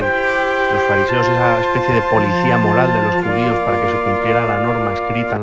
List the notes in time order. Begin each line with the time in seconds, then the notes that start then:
0.00 E4 G4 C5 G5
1.06 F4 A5
2.15 F3
3.22 A#3 D5 F5